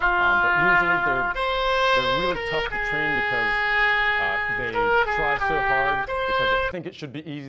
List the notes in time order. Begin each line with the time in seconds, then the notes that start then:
0.00 F4
1.35 C5
2.34 A#4
2.71 G#4
4.73 A#4
5.06 G#4
5.39 G4
6.07 C5